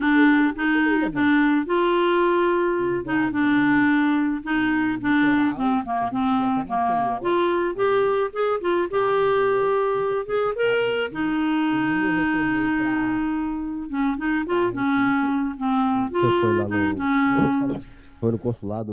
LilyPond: \new Staff \with { instrumentName = "clarinet" } { \time 4/4 \tempo 4 = 108 d'4 dis'4 d'4 f'4~ | f'4. dis'8 d'2 | dis'4 d'4 c'8 ais8 c'4 | ais4 f'4 g'4 gis'8 f'8 |
g'2~ g'8 gis'8 ais'4 | dis'1~ | dis'4 cis'8 dis'8 f'8 cis'4. | c'4 f'4 dis'8 cis'4. | }